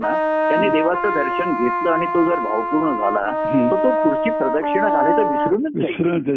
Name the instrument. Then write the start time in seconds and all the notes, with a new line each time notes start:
trombone
0.02 D#4
0.92 F4
3.24 D#4
4.60 D4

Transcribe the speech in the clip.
ना त्याने देवाचं दर्शन घेतलं आणि तो जर भावपूर्ण झाला. तर तो पुढची प्रदक्षिणा घालायचं विसरूनच